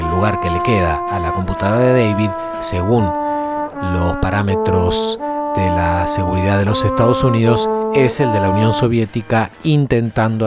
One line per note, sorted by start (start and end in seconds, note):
0.00 1.45 F4
1.45 2.94 E4
2.97 3.71 D4
3.71 4.45 C#4
4.45 5.18 A3
5.18 6.66 D4
6.69 7.40 C4
7.40 8.14 A3
8.15 8.89 D4